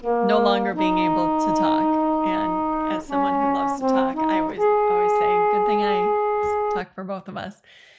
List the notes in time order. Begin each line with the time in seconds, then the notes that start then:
0.00 A#3
0.74 D#4
3.06 C#4
3.77 C4
4.13 D#4
4.56 G#4